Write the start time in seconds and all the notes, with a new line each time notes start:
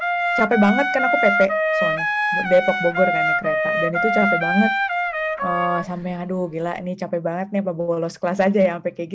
0.00 F5
0.50 F#5
0.98 F5
1.48 D#5
1.97 G#5
2.44 F#5
2.94 F5
3.43 D#5
3.93 F5
4.40 G5
4.88 F5
5.12 D#5
5.38 C#5